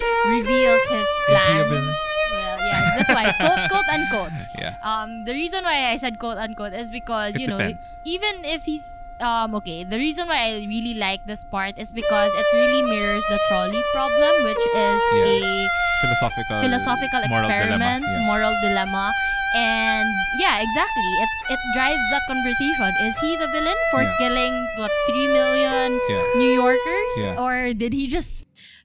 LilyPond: \new Staff \with { instrumentName = "violin" } { \time 4/4 \tempo 4 = 70 ais'8 c''8 d''4 dis''4 f''8 g''16 gis''16 | g''4 f''2.~ | f''1~ | f''2 d''4 dis''4 |
d''4 ais'4 f''4 g''4~ | g''4 f''4 g''2 | a''4 fis''4 g''4 e''4~ | e''4 d''4 b'2 | }